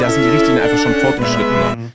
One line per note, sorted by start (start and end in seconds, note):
0.00 0.57 C#4
0.00 1.16 A4
0.00 0.58 E5
0.06 0.61 E4
0.61 0.85 D4
0.61 1.18 D4
0.61 1.19 F#5
0.85 1.14 C#4
1.16 1.74 G#3
1.16 1.74 B3
1.16 1.73 B4
1.16 1.74 E5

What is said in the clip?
Da sind die Richtlinien einfach schon fortgeschrittener. Mhm.